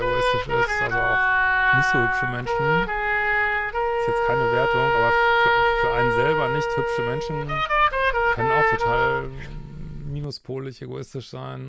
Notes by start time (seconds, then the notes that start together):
0.00 B4
0.48 A#4
0.67 G#4
0.89 F#4
2.45 A#4
2.86 G#4
3.73 A#4
7.48 D#5
7.68 D5
7.91 C5
8.13 A#4
8.37 A4
8.79 A#4